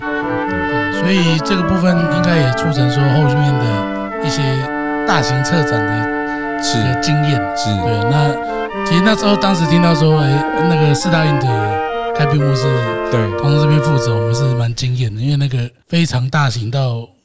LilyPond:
<<
  \new Staff \with { instrumentName = "flute" } { \time 4/4 \tempo 4 = 131 a'2 b'4 cis''4 | d''4 e''4 fis''2 | e''2 fis''2~ | fis''2 f''2~ |
f''2. ais''4 | a''2 g''2 | gis''4 g''4 f''4 dis''4~ | dis''4 d''2. | }
  \new Staff \with { instrumentName = "oboe" } { \time 4/4 fis'8 g'8 a'4. g'16 fis'16 e'4 | fis'4 g'4 a'4 b'4~ | b'4 a'2.~ | a'1~ |
a'4 ais'4. c''8 d''4 | dis''4 d''4 ais'2 | c''4 ais'8 dis''4 d''8 c''4~ | c''4 ais'2. | }
  \new Staff \with { instrumentName = "clarinet" } { \time 4/4 d'2~ d'8 e'16 d'16 cis'8 e'8 | a8 d'4 cis'8 d'2~ | d'4 cis'4 d'2~ | d'1~ |
d'2. g'4~ | g'4 f'4 dis'4. d'8 | dis'8 f'8 g'16 gis'16 ais'4 gis'8 g'4 | f'1 | }
  \new Staff \with { instrumentName = "bassoon" } { \time 4/4 d8 e8 fis8 d8 g8 e8 a8 g8 | fis4 e8 a8 d'8 cis'8 b8 a8 | g4 a4 d2~ | d1 |
d'4 ais4. a8 g4 | c'4 d'4 dis'4 ais4 | c'8 d'8 dis'4 ais4 c'8 ais8 | a4 ais2. | }
>>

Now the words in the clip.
对，对，对，所以这个部分应该也促成说后面的一些大型策展的这个是经验。是，对，那其实那时候当时听到说，哎，那个四大运的开闭幕是对。同事这边负责，我们是蛮惊艳的，因为那个非常大型到，